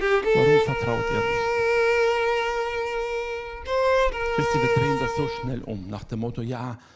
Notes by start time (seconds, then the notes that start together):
0.00 G4
0.24 A4
0.66 A#4
3.65 C5
4.11 A#4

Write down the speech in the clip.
Warum vertraut ihr nicht? Wisst ihr, wir drehen das so schnell um, nach dem Motto, ja,